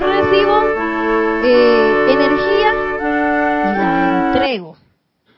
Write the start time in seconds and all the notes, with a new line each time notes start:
0.00 D3 F#4 A4 D5
0.74 A3 E4 C#5
1.48 D3 F#4 D5
2.98 D4 F#5
3.73 C#4 E4 G5
4.11 F#5